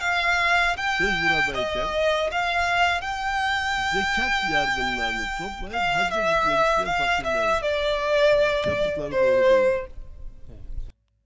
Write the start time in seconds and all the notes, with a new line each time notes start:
0.00 F5
0.76 G5
1.54 D#5
2.31 F5
3.01 G5
5.72 F5
6.10 E5
6.85 F5
7.24 E5
7.62 D5
9.11 C5